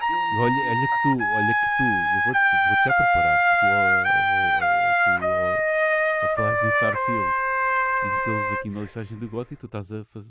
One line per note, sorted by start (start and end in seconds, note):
0.00 1.15 A#5
1.17 2.33 G#5
2.33 2.89 G5
2.89 4.04 F5
4.04 4.60 G5
4.60 5.18 F5
5.21 6.36 D#5
6.36 6.93 D5
6.94 8.67 C5